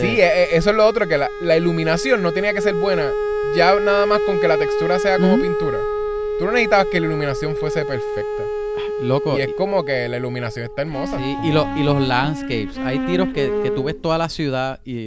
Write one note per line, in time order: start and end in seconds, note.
0.00 10.91 G#4
10.92 12.74 C#4
12.74 13.34 C4
13.34 13.94 G#3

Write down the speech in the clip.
Sí, e, e, eso es lo otro, que la, iluminación no tenía que ser buena. Ya nada más con que la textura sea como pintura. Tú no necesitabas que la iluminación fuese perfecta. Loco. Y es como que la iluminación está hermosa. Sí, y, y los landscapes. Hay tiros que, que tú ves toda la ciudad y